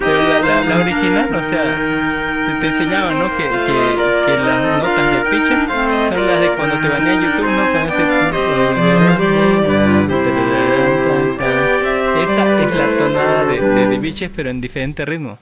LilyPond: <<
  \new Staff \with { instrumentName = "violin" } { \time 4/4 \tempo 4 = 137 dis''4 f''2 g''4~ | g''1 | f''8 dis''8 d''4 dis''4 f''4 | g''4 f''8 dis''8 d''4 g''4~ |
g''4 gis''4 g''8 f''8 dis''4 | d''8 dis''16 f''16 d''2 c''4~ | c''2 g''4 e''4 | d''4 c''2 b'4 | }
  \new Staff \with { instrumentName = "trumpet" } { \time 4/4 g'4 c''8 gis'8 ais'2~ | ais'2. c''4~ | c''4 ais'4. a'8 ais'4~ | ais'4 c''4 ais'2~ |
ais'4 c''4 d''4 c''4~ | c''2 b'4 g'4~ | g'2 d''4. c''8~ | c''8 b'4. a'4 g'4 | }
  \new Staff \with { instrumentName = "clarinet" } { \time 4/4 dis'2 d'4 dis'4~ | dis'1 | f'2 dis'4 f'4 | dis'8 d'8 c'4 f'4 dis'4~ |
dis'2 d'4 g'4 | gis'4 g'4. f'8 e'4~ | e'2 g'2~ | g'8. f'16 e'4 fis'4 d'4 | }
  \new Staff \with { instrumentName = "cello" } { \time 4/4 c'8 ais8 gis8 f8 ais4 dis4~ | dis2 dis'8 d'8 c'8 ais8 | a4 ais4 c'4 d'4 | dis'4 a4 ais4 dis4 |
dis'8 d'8 c'4 b4 c'4 | f4 g4 g,4 c4~ | c2 b4 c'4 | g4 a4 d4 g4 | }
>>